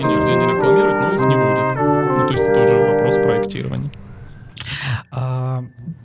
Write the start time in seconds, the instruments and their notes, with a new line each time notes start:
0.00 tuba D#3, trombone D#4, horn G4, trumpet C5
0.28 tuba F3
0.56 tuba G3, trombone D4, trumpet A#4
1.17 tuba C3, trombone D#4, trumpet C5
1.75 tuba D3, trombone D4, horn F#4, trumpet A4
2.06 trombone C4
2.32 tuba G3, trombone A#3, horn D4, trumpet G4